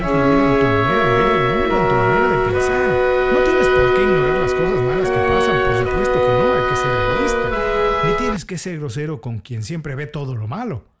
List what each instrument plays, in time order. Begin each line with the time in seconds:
0.00 double bass C#4, viola G#4, oboe C#5 E5
0.86 double bass A#3, viola F#4
1.68 double bass F#3, oboe A#4
2.52 double bass B3, oboe B4 D#5
5.02 double bass A#3, oboe C#5 F#5
5.84 double bass B3, oboe B4 D#5
7.14 double bass A#3
7.50 double bass G#3, viola G#4, oboe E5